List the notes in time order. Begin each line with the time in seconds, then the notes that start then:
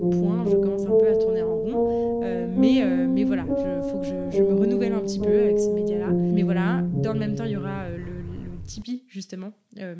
0.00 F3
0.44 G3
0.87 A3
1.72 A#3
2.55 C4
3.47 C#4
4.32 G3
5.20 G#3
6.06 F3
6.92 C#3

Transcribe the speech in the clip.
points, je commence un peu à tourner en rond, mais, mais voilà, il faut que je, me renouvelle un petit peu avec ce média-là. Mais voilà, dans le même temps, il y aura le, le Tipeee, justement.